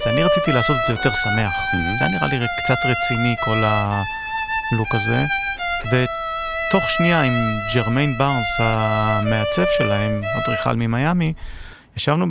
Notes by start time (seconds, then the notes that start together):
0.00 D5
0.45 E5
0.95 F#5
1.44 G5
2.40 F5
3.37 E5
3.90 A5
4.84 G5
5.58 F5
5.84 E5
8.27 F5
8.77 E5
9.25 D5
10.21 E5